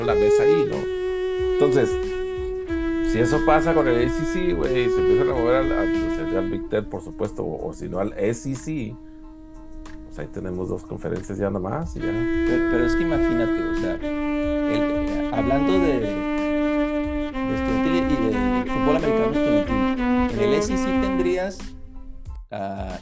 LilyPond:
\new Staff \with { instrumentName = "viola" } { \time 4/4 \tempo 4 = 90 gis'4 fis'2. | e'2. fis'4 | e'2 dis'2~ | dis'1~ |
dis'2 e'2~ | e'4 d'2 cis'4 | d'2 c'4. b8 | c'8 a8 d'8 c'8 b8 gis8 c'4 | }